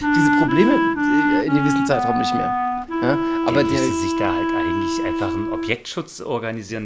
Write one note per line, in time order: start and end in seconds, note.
0.01 0.47 D4
0.47 0.95 E4
0.95 1.42 D4
1.44 1.89 C#4
1.89 2.84 B3
2.88 5.74 E4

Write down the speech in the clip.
diese Probleme äh, in gewissen Zeitraum nicht mehr. Ja? Aber der der, müsste sich da halt eigentlich einfach einen Objektschutz organisieren.